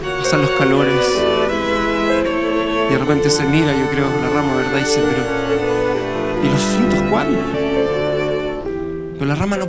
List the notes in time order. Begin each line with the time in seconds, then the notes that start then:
0.00 A#3 F#4 C#5 F#5
0.75 B3 B4 D5
1.13 A3
1.48 G#3 E4 E5
2.24 A3 A4 C#5
2.99 D3 D4 F#5
4.49 D4
5.24 C#4
5.59 B3 B4
5.99 A3
6.38 G3 E5
7.12 A3 C#4 A4
7.53 D5
7.85 D3 F#4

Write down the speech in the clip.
pasan los calores. Y de repente se mira, yo creo, la rama, ¿verdad? Y dice, pero ¿y los frutos cuándo? Pero la rama no